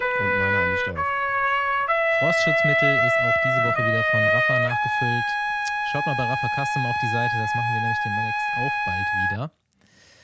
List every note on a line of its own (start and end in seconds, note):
0.00 0.93 B4
0.96 1.87 C#5
1.87 3.75 E5
3.75 4.68 D#5
4.69 9.36 G#5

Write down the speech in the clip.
Und meiner Andi Stauf. Frostschutzmittel ist auch diese Woche wieder von Rafa nachgefüllt. Schaut mal bei Rafa Custom auf die Seite, das machen wir nämlich demnächst auch bald wieder.